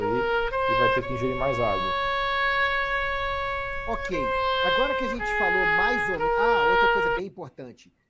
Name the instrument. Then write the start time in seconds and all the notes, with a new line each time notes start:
oboe
0.00 A#4
0.51 C5
1.01 C#5
4.12 C5
5.19 G#4
6.18 A#4